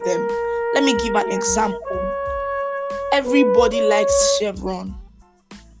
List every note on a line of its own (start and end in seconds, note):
0.00 1.84 A#4
1.84 3.23 C#5
3.25 3.71 B4
3.71 4.40 C#5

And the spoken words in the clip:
them. Let me give an Yeah. example. Everybody likes Chevron